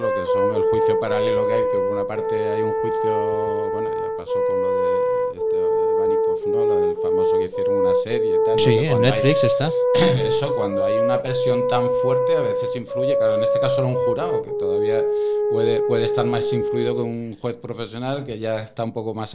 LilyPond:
\new Staff \with { instrumentName = "horn" } { \time 4/4 \tempo 4 = 112 c''8 b'8 a'4 b'2 | a'1 | b'2 a'2 | gis'4 a'4 b'4 a'4~ |
a'8 b'8 cis''4 b'4 a'8 b'8 | cis''4 b'2. | cis''2 b'8 a'8 gis'4~ | gis'1 | }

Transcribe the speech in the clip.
Lo que son el juicio paralelo que hay, que por una parte hay un juicio, bueno, ya pasó con lo de este eh, Vanikov, ¿no? Lo del famoso que hicieron una serie y tal. Sí, en hay- Netflix está. eso cuando hay una presión tan fuerte a veces influye, claro, en este caso era un jurado que todavía puede, puede estar más influido que un juez profesional que ya está un poco más